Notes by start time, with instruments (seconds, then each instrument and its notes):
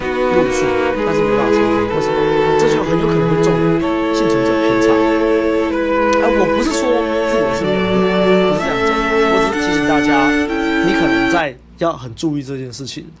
0.00 cello B3, viola D#4, violin F#4 B4
0.46 cello A#3
0.94 cello G#3, violin G#4
1.39 viola E4
1.87 cello D#3, viola F#4, violin A4
2.85 cello E3, viola E4, violin G#4
3.80 cello A3, violin A4 C#5
5.69 cello G#3, violin B4
6.67 cello A3, violin A4 C#5
7.60 cello F#3, viola F#4, violin D5
8.57 cello A3, viola C#4, violin E5
9.52 viola D4, cello D4, violin F#5
10.47 cello C#4, viola E4, violin G5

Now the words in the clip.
路数，但是没办法成功。为什么？这就很有可能会中了幸存者偏差。哎，我不是说自以为是没有用哦，不是这样讲，我只是提醒大家，你可能在要很注意这件事情，